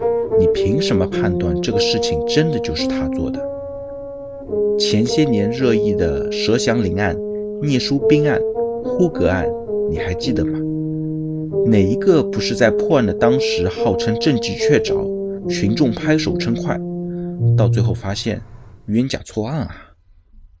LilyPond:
\new Staff \with { instrumentName = "tuba" } { \time 4/4 \tempo 4 = 107 ais8 a8 g4 f4 ais4~ | ais4 c'4 cis'2 | gis4 ais4 gis2~ | gis2~ gis16 a4 ais8 b16~ |
b16 c'8 ais8 gis8 ais8 dis4.~ dis16~ | dis8 g2 gis4 a8~ | a8 ais4. a8 g4 f8~ | f8 dis8 f2 ais,4 | }